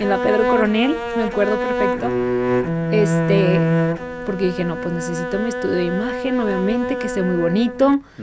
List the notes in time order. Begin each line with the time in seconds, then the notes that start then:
0.01 B3
0.66 A#3
1.32 B3
1.98 B2
2.64 E3
3.97 B3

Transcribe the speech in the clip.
en la Pedro Coronel, me acuerdo perfecto. Este, porque dije, no, pues necesito mi estudio de imagen, obviamente, que esté muy bonito.